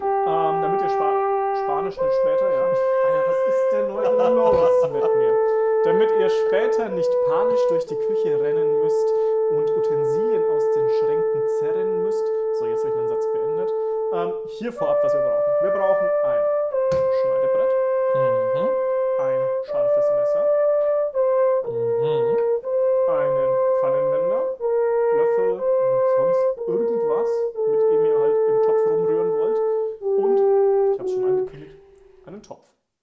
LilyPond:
\new Staff \with { instrumentName = "horn" } { \time 4/4 \tempo 4 = 61 g'2 c''2 | b'4 a'2 b'4 | a'1~ | a'2. d''4~ |
d''4 c''2. | d''4. c''8 ais'4 c''4~ | c''4 ais'4 c''4 ais'4 | a'2~ a'8 g'4 fis'8 | }